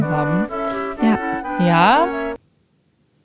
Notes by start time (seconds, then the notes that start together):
0.00 B3 D4 F#4 D5
0.47 C#4 E4 A4 E5
0.71 G4
0.96 D4 F#4 A4 F#5
1.16 C#4 E4
1.42 B3 D4 B4 G5
1.88 A#3 C#4 C#5 F#5
2.11 E5